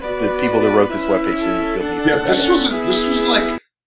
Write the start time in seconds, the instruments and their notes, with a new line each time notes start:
0.00 cello B3, viola F#4, violin B4 D5
0.89 cello C#4, viola E4, violin E5
1.38 violin A4
1.80 viola D4, cello D4, violin F#5
2.26 viola C#4
2.69 viola B3, cello E4, violin G#4 E5